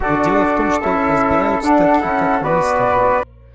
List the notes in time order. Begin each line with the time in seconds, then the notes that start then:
0.00 D4 F#4 A4 D5
0.80 C#4 E4 E5
1.62 D4 F#5
2.01 C#4 E4
2.42 B3 F#4 B4 D5